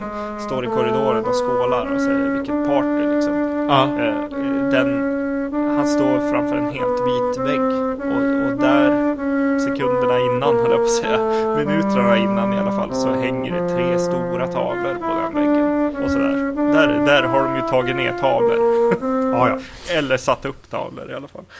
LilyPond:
\new Staff \with { instrumentName = "bassoon" } { \time 4/4 \tempo 4 = 98 gis4 a4 b4 cis'4 | d'2. cis'4~ | cis'4 d'2 b4 | c'4 cis'4 d'4 cis'4 |
b4 ais4 a4 g4~ | g4 c4 f2 | f'8 e'8 d'4 cis'4 d'4 | e'4 f'4 ais4 c'4 | }